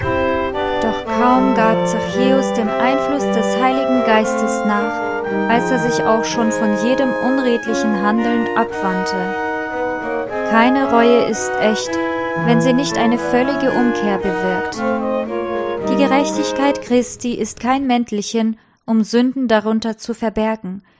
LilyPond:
<<
  \new Staff \with { instrumentName = "clarinet" } { \time 4/4 \tempo 4 = 114 c''4 d''4 e''4 d''4~ | d''4 e''4 d''4 e''4 | f''2 g''2 | gis''2.~ gis''8 ais''8~ |
ais''8 fis''2. gis''8~ | gis''8 e''4 fis''4 gis''4.~ | gis''8 a''8 gis''2 fis''4 | f''8 dis''8 cis''4 dis''4 c''4 | }
  \new Staff \with { instrumentName = "horn" } { \time 4/4 g'2 c''2 | b'4 c''4 b'4 c''4~ | c''4 ais'4. gis'8 ais'4 | c''2~ c''8 cis''8 b'8 ais'8~ |
ais'2~ ais'8 b'8 cis''8 dis''8~ | dis''8 cis''4 b'2~ b'8~ | b'8 cis''8 d''8 e''8 ais'2 | c''4 ais'2 gis'4 | }
  \new Staff \with { instrumentName = "saxophone" } { \time 4/4 e'4 d'4 a'2 | g'1 | c'4 d'4 dis'2~ | dis'2~ dis'8 f'4.~ |
f'8 dis'2. gis'8~ | gis'4. fis'4 e'4.~ | e'2 f'4 dis'4 | c'4 f'4 dis'2 | }
  \new Staff \with { instrumentName = "double bass" } { \time 4/4 c'4 b4 a8 g8 f4 | g4 c'4 g4 c'8 ais8 | a4 ais8 gis8 g8 f8 dis4 | gis2~ gis8 cis'4 d'8~ |
d'8 dis'2 b8 ais8 c'8~ | c'8 cis'4 dis'4 e'4 e8~ | e8 a8 b8 cis'8 d'4 dis'4 | a4 ais8 gis8 g4 gis4 | }
>>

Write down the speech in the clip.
Doch kaum gab Zachäus dem Einfluss des Heiligen Geistes nach, als er sich auch schon von jedem unredlichen Handeln abwandte. Keine Reue ist echt, wenn sie nicht eine völlige Umkehr bewirkt. Die Gerechtigkeit Christi ist kein Mäntelchen, um Sünden darunter zu verbergen,